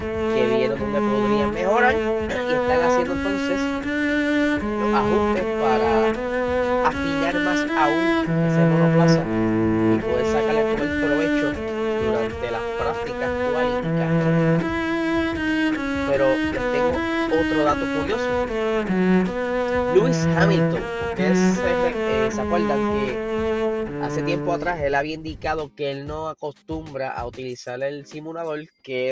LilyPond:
\new Staff \with { instrumentName = "cello" } { \time 4/4 \tempo 4 = 78 a4 gis4 a4 b4 | cis'4 d'4 gis4 a4 | b4 cis'8 d'8 e'8. e4~ e16 | a,4 a4 d'4 a4 |
ais4 b4 e4 e'4 | dis'8 cis'8 dis'8 b8 e'8 dis'8 cis'8 b8 | a8 fis8 b4 e4 ais8 fis8 | b8 a8 gis4 a4 d4 | }